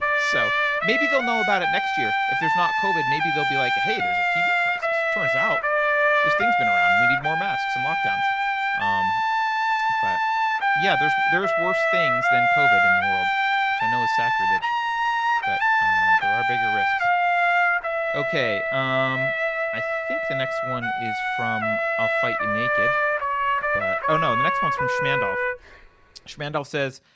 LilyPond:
\new Staff \with { instrumentName = "trumpet" } { \time 4/4 \tempo 4 = 75 d''4 e''8 fis''8 g''4 a''4 | g''4 f''4 e''4 d''4 | f''4 g''2 a''4~ | a''4~ a''16 g''4 e''4 f''8.~ |
f''16 g''4 a''4 ais''4 g''16 a''8~ | a''16 g''4 f''4 e''4.~ e''16~ | e''2 fis''4 e''4 | d''4 cis''8 d''16 e''16 cis''4 b'4 | }